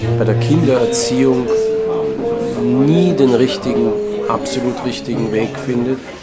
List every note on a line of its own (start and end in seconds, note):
0.00 0.71 A#2
0.76 1.45 A#3
1.45 2.18 A3
2.21 2.55 A#3
2.55 2.91 G#3
2.91 3.64 G3
3.68 4.38 G#3
4.38 5.11 C#4
5.13 5.86 C#3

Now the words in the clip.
bei der Kindererziehung nie den richtigen absolut richtigen Weg findet,